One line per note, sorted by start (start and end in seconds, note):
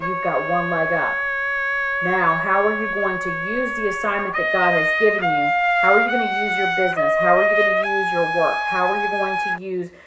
0.00 4.33 C#5
4.33 5.20 D#5
5.21 6.08 F5
6.08 6.94 F#5
6.96 7.83 D#5
7.83 9.57 G#5